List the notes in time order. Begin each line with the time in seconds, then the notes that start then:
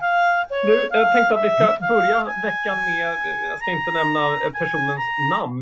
0.00 F5
0.49 C#5
0.90 F5
1.34 E5
1.80 F5
2.25 G#5
3.60 A#5
4.53 G#5
4.96 A#5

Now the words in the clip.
Nu, jag tänkte att vi ska börja veckan med, jag ska inte nämna personens namn,